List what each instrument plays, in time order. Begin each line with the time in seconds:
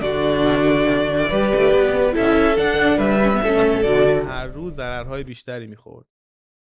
0.00 cello D3, viola D4, violin F#4 D5
1.29 cello G3, viola G4, violin B4
1.55 cello A3
1.72 cello B3
2.12 cello C#4, viola E4, violin A4 E5
2.56 viola D4, cello D4, violin F#5
2.96 cello G3, violin B4 E5
3.22 viola C#4
3.33 viola B3
3.43 cello A3, viola C#4, violin A4
3.82 cello D3, viola F#4, violin D5